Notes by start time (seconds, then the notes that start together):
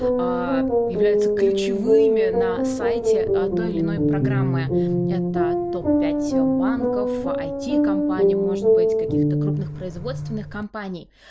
0.00 B3
0.46 C4
0.69 A#3
0.94 G#3
1.37 G3
1.85 A3
2.33 A#3
2.56 C4
2.81 A#3
3.02 A3
3.27 G3
3.51 F3
3.72 E3
3.96 D3
4.20 C3
4.70 F3
5.34 F4
5.84 D4
6.30 C4
6.79 B3
7.23 C#4
7.69 D4
8.17 G3
8.61 A3
9.09 D3